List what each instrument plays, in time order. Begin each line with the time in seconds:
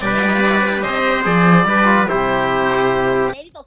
0.00 cello G3, trombone G4, trumpet B4, oboe D5
0.82 cello C4, trumpet C5, oboe D#5
1.23 cello F3, trombone G#4, oboe D5
1.65 cello G3, trombone G4, trumpet B4
1.85 trombone F4
2.07 cello C3, trombone E4, trumpet G4, oboe C5